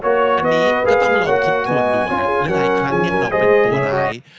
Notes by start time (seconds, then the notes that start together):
0.00 A#3 F#4 C#5
0.41 B3 B4 D#5
0.84 A#3 G#4 F5
1.04 G#3
1.23 A#3 F#4 C#5 F#5
1.65 B3 D#5 G#5
2.08 C#4 F4 C#5
2.25 G#4
2.47 F#3 C#4 A#4 F#5
2.88 F3 G#4 G#5
3.09 F#3 A#4
3.29 G#3 G#4 C5 D#5
3.70 C#3 C#5 E5
3.91 F#4 D#5